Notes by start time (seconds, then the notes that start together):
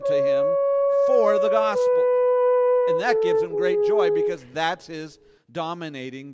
0.00 C#5
1.72 B4
3.06 A4
3.49 G#4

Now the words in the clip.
to him for the gospel. And that gives him great joy because that's his dominating